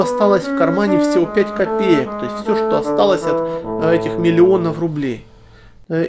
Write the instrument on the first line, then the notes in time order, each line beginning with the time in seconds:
bassoon
0.00 B3
0.40 C#4
0.85 D4
1.21 G#3
1.63 A3
2.04 G#3
2.44 A3
2.82 D3
3.19 E3
3.62 A2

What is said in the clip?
осталось в кармане всего 5 копеек, то есть все, что осталось от э, этих миллионов рублей. Э,